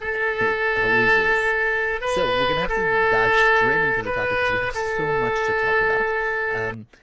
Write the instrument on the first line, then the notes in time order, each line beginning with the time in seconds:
oboe
0.01 A4
2.00 B4
2.68 A4
4.04 B4
4.74 A4